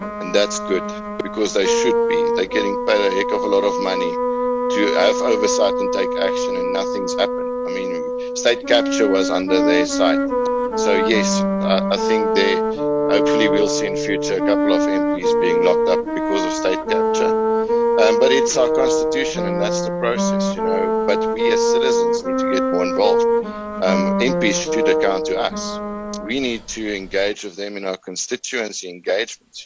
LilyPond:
\new Staff \with { instrumentName = "bassoon" } { \time 4/4 \tempo 4 = 73 gis2 ais4 b4~ | b1~ | b2~ b8 cis'4 d'8 | cis'8 b8 a8 g4 a4 d8~ |
d4. d'4 ais4 dis'8~ | dis'8 a4 ais4 dis4 f8~ | f8 g8 a4 ais4 c'4 | ais8 gis8 g8 f8 dis4 gis4 | }